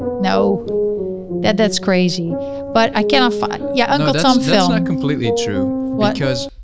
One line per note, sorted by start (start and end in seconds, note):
0.00 0.32 B3
0.32 0.64 A#3
0.66 0.97 G#3
0.97 1.29 F#3
1.29 1.61 F3
1.61 2.26 F#3
2.29 2.93 C#4
2.93 3.58 G#3
3.60 4.24 C#4
4.24 5.22 C4
5.24 5.53 A#3
5.53 6.18 C4
6.20 6.49 C#4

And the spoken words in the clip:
No, that that's crazy. But I cannot find. Yeah, Uncle no, Tom that's, film. That's not completely true What? because